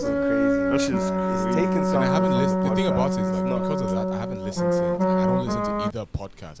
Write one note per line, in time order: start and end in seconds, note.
0.00 0.90 C#4
0.90 4.54 F#3
4.55 4.97 F3
4.97 5.43 F#3
5.46 5.90 G#3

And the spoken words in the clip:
so crazy. That man, shit's and crazy. It's taken And something. I haven't listened. The, The, thing about it is like not- because of that, I haven't listened since. Like I don't listen to either podcast.